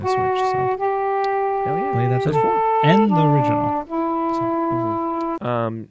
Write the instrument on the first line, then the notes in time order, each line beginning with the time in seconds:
saxophone
0.02 F#4
0.76 G4
2.30 A4
3.07 D4
3.86 E4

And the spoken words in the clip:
to Switch, so hell yeah, Play that So four. and the original, so Um,